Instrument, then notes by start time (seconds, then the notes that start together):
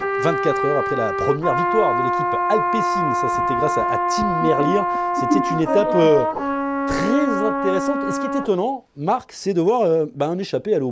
trombone
0.00 G4
1.42 F4
5.64 D#4
6.37 C#4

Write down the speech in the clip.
24 heures après la première victoire de l'équipe Alpecin, ça c'était grâce à, Tim Merlier. C'était une étape très intéressante. Et ce qui est étonnant, Marc, c'est de voir euh, bah, un échappé aller au